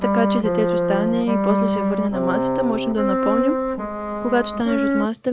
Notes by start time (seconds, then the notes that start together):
0.00 G3
0.42 F3
1.25 G3
2.10 C3
2.95 C4
3.77 G#3
4.65 C#4